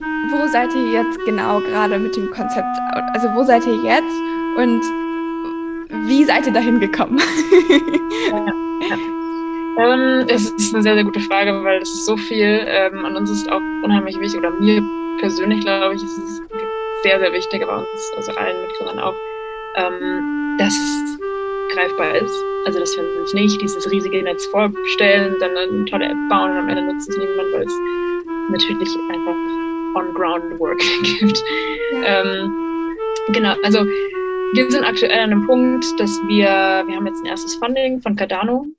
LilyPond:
\new Staff \with { instrumentName = "clarinet" } { \time 4/4 \tempo 4 = 51 dis'8 e'8 fis'4 b4 e'4~ | e'4 dis'4 e'2~ | e'2. dis'4 | e'2 a'2~ |
a'4 d'4 g'2~ | g'4 fis'4 d'4 g'8 f'8 | e'2 f'8 a'8 ais'8 e'8 | a'8 g'8 fis'4 e'2 | }